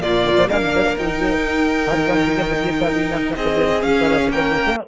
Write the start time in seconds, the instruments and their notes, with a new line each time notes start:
0.00 cello A#2, viola A#3, violin F4 D5
0.48 cello A#3, viola D4, violin A#4 F5
0.96 cello D#4, viola D#4, violin G5
1.92 cello D#3
2.87 cello D#4
3.35 cello C4, violin G#4 D#5
3.80 viola C#4, cello C#4, violin F5
4.28 cello A#3, violin A#4 G5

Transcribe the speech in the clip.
masalan bir o'zi farzandiga bir yetarli narsa qilib berishlik tarafida bo'lsa